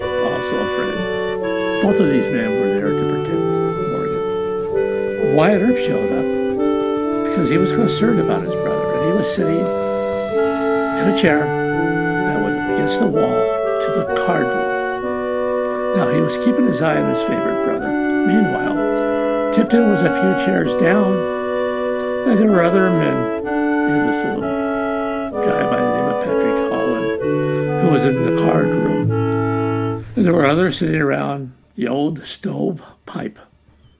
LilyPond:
<<
  \new Staff \with { instrumentName = "clarinet" } { \time 4/4 \tempo 4 = 64 d''4. cis''8 b'4 a'4~ | a'4 b'2 a'4~ | a'4 d''4 e''2 | fis''2 e''4 fis''4 |
d''2 e''4 fis''4 | e''4 fis''4 d''2 | e''4 fis''4 e''4 d''4 | cis''4 b'2 a'4 | }
  \new Staff \with { instrumentName = "horn" } { \time 4/4 b'4 a'4. g'8 fis'8 g'8 | a'4. g'16 fis'16 g'4. e'8 | fis'8 g'8 a'4 b'4 a'4~ | a'4. b'8 cis''2 |
b'2 a'8 g'8 fis'4 | b'4 cis''4 b'2 | a'2. b'4~ | b'8 a'4. gis'4 e'4 | }
  \new Staff \with { instrumentName = "clarinet" } { \time 4/4 fis'4. e'8 d'2~ | d'1~ | d'2. cis'4 | d'2 a'8 g'8 fis'4~ |
fis'2 e'4 d'4~ | d'4 cis'4 fis'2 | e'4 d'4 cis'4 b4 | cis'8 e'8 fis'8 b8 e'8 d'8 cis'4 | }
  \new Staff \with { instrumentName = "tuba" } { \time 4/4 b4 fis4 g4 d8 e8 | fis4 g8 a8 b8 c'8 d'4 | d8 e8 fis4 g4 a4 | d8 e8 fis8 g8 a4 ais4 |
b2 cis'4 d'4 | gis4 ais4 b2 | cis'4 d'4 cis'4 gis4 | a4 d4 e4 a,4 | }
>>